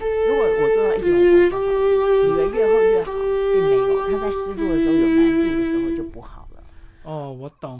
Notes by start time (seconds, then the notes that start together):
0.00 A4
1.01 F4
1.50 G4
2.52 A4
3.05 G4
4.56 E4